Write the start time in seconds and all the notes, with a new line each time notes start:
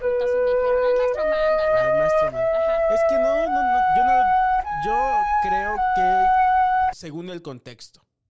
0.00 B4
1.14 D#5
2.31 E5
3.46 F#5
4.64 G#5
5.75 F#5